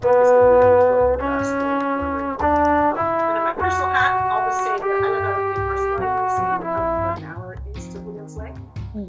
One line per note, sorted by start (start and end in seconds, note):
0.02 1.19 B3
1.19 2.39 C#4
2.41 2.95 D4
2.95 3.55 E4
3.59 4.79 F#4
4.81 6.00 G4
6.00 6.60 F#4
6.61 7.18 E4